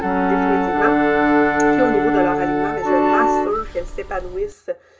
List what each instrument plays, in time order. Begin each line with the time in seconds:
0.00 bassoon F#3, clarinet C#4, oboe A4, flute F#5
0.69 bassoon D3, clarinet D4
2.80 bassoon D4, clarinet F#4, flute A5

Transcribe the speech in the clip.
définitivement. Puis au niveau de leur alignement, mais je m'assure qu'elles s'épanouissent